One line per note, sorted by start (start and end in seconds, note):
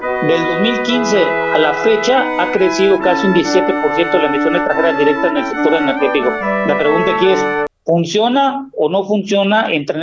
0.00 0.84 B3
0.00 0.87 F#4
0.00 2.98 B4
0.00 0.87 D#5
0.84 2.12 E3
0.84 2.14 G#4
0.84 2.15 E5
2.12 2.55 B3
2.12 2.56 D#4
2.12 2.57 F#5
2.56 3.41 E4
2.56 2.99 E4
2.56 3.00 G#5
2.99 3.42 C#4
2.99 5.97 A4
2.99 3.43 A5
3.42 3.84 D4
3.42 4.71 D4
3.42 4.69 F#5
3.84 4.27 D3
4.27 4.68 D4
4.68 5.53 C#4
4.68 4.91 E4
4.68 5.33 A5
4.91 5.12 D4
5.12 5.52 E4
5.35 5.53 G5
5.52 6.37 D4
5.52 5.76 D4
5.52 5.96 F#5
5.77 5.98 C#4
5.96 6.16 B3
5.96 6.83 D5
5.96 6.17 G5
6.16 6.38 A3
6.16 6.42 F#5
6.39 6.82 G3
6.39 6.83 B4
6.39 7.22 E5
6.82 7.24 A3
6.82 7.67 A4
6.82 7.25 C#5
7.22 7.67 D3
7.22 7.67 D5
7.22 7.65 F#5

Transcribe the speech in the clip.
del 2015 a la fecha ha crecido casi un 17% la emisión extranjera directa en el sector energético. La pregunta aquí es, ¿funciona o no funciona en